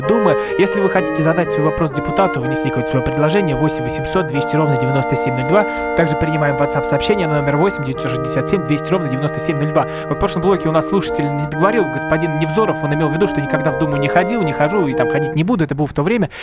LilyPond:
<<
  \new Staff \with { instrumentName = "trumpet" } { \time 4/4 \tempo 4 = 125 dis''1 | f''4 g''2.~ | g''4 f''2.~ | f''1~ |
f''8 dis''2.~ dis''8~ | dis''2. f''4 | g''1~ | g''4 f''2 g''4 | }
  \new Staff \with { instrumentName = "horn" } { \time 4/4 c''4 ais'8 c''8 cis''4 c''4 | ais'1~ | ais'1~ | ais'1~ |
ais'1~ | ais'1~ | ais'1 | c''2 ais'2 | }
  \new Staff \with { instrumentName = "trombone" } { \time 4/4 gis'4 ais'4 gis'8 g'8 gis'4 | f'4 dis'2.~ | dis'4 d'2.~ | d'1~ |
d'8 g'2.~ g'8~ | g'2. d'4 | dis'1~ | dis'2 d'4 ais4 | }
  \new Staff \with { instrumentName = "tuba" } { \time 4/4 gis4 g4 dis4 gis4 | d'4 dis'2 dis4~ | dis4 ais2.~ | ais1~ |
ais8 dis2.~ dis8~ | dis2 dis'4 ais4 | dis2. dis'8 d'8 | c'8 ais8 gis4 ais4 dis4 | }
>>